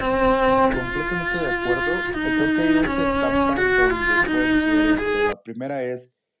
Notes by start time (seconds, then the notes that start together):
0.00 C4
0.72 F4
2.13 D#4
2.86 C#4
3.56 F#4
3.90 F4
4.26 D#4
4.97 G#4